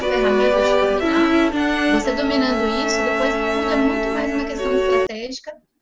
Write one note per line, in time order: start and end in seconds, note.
0.00 1.01 B3
0.00 0.50 F#4
0.00 1.00 B4
0.00 0.99 D5
0.50 1.01 G4
0.99 1.52 C#4
0.99 1.51 E4
0.99 5.07 A4
0.99 1.50 E5
1.51 2.02 D4
1.51 2.04 F#5
2.02 5.07 A3
2.02 4.58 C#4
2.02 4.57 E5
4.57 5.07 F#4
4.57 5.07 C#5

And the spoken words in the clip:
a ferramenta te dominar. Você dominando isso, depois tudo é muito mais uma questão estratégica,